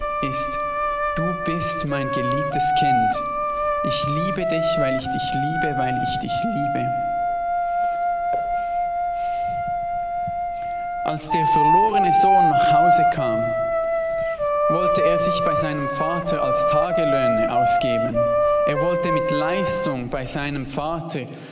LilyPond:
\new Staff \with { instrumentName = "flute" } { \time 4/4 \tempo 4 = 96 d''2. cis''4 | fis''4 d''2 e''4 | fis''2 f''2~ | f''1~ |
f''2 a''4 g''4 | f''4 e''2 d''4~ | d''4 cis''4 d''4 e''4 | f''8 e''8 d''4 c''2 | }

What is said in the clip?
ist, du bist mein geliebtes Kind ich liebe dich, weil ich dich liebe, weil ich dich liebe. Als der verlorene Sohn nach Hause kam, wollte er sich bei seinem Vater als Tagelöhne ausgeben. Er wollte mit Leistung bei seinem Vater